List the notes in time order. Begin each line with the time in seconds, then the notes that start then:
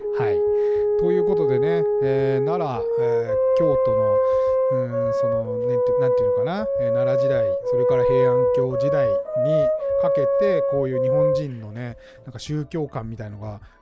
0.00 G#4
2.74 A#4
3.26 C5
4.89 C#5
5.44 B4
6.55 C#5
7.62 B4
8.69 C#5
9.25 D#5
9.79 C#5
10.91 C5